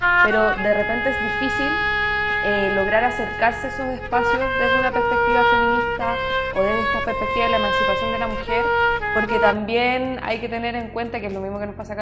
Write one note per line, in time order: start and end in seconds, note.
0.00 0.28 F4
0.29 0.56 F#4
0.56 4.11 G#4
4.11 4.38 A#4
4.40 4.92 C5
4.92 6.00 A#4
6.00 6.54 C5
6.54 7.07 C#5
7.07 8.43 C5
8.46 9.00 A#4
9.00 9.27 G#4
9.28 9.53 A#4